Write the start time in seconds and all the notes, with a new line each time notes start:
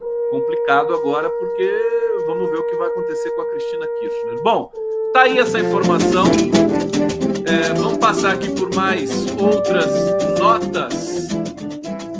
0.00 A#4
4.73 A4
5.88 G4
9.41 D5